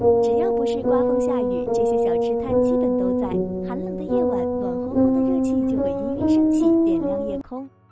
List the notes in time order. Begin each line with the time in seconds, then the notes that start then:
0.00 A#3
0.83 B3
1.66 A#3
2.48 B3
3.31 F#3
4.08 B3
4.94 C4
5.76 C#4
6.20 D#4
6.60 E4
7.00 C#4